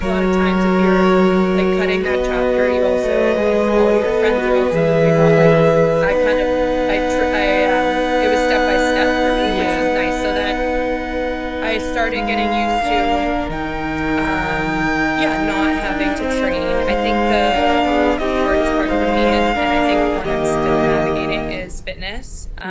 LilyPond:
<<
  \new Staff \with { instrumentName = "violin" } { \time 4/4 \tempo 4 = 89 cis''2. dis''4~ | dis''2. e''4~ | e''4 fis''2.~ | fis''1~ |
fis''2 f''2 | g''1~ | g''4 f''2 dis''4 | f''2 dis''2 | }
  \new Staff \with { instrumentName = "violin" } { \time 4/4 ais'2. b'4~ | b'1~ | b'1~ | b'1~ |
b'2. ais'4~ | ais'1 | c''2 ais'8 gis'8 g'4 | c''4 ais'8 gis'8 g'2 | }
  \new Staff \with { instrumentName = "viola" } { \time 4/4 fis'1~ | fis'4 gis'4 a'8 fis'8 gis'4~ | gis'4 dis'2.~ | dis'1~ |
dis'2. d'4 | dis'1~ | dis'2 d'4 dis'4~ | dis'4 d'4 ais2 | }
  \new Staff \with { instrumentName = "cello" } { \time 4/4 fis2. b4~ | b8 a8 gis4 b4 e4~ | e4 b2.~ | b1~ |
b2 gis4 ais4 | dis2. dis'8 d'8 | c'8 ais8 gis4 ais8 b8 c'8 ais8 | gis4 ais4 dis2 | }
>>